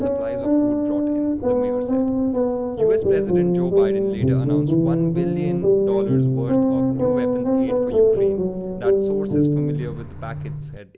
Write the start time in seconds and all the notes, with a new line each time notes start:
0.00 C#4
0.43 D4
1.42 B3
1.88 C4
2.33 B3
2.77 A3
3.03 G3
3.28 F3
3.70 G3
4.21 C3
4.43 D3
4.67 E3
5.15 F3
5.62 G3
6.08 C3
6.48 C4
6.99 B3
7.44 C4
7.68 B3
7.92 A3
8.15 G3
8.37 F#3
8.82 G3
9.30 D3